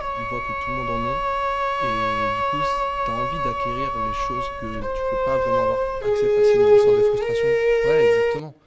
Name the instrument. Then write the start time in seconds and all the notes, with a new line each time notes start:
viola
0.00 C#5
4.82 C5
6.01 G#4
7.21 A#4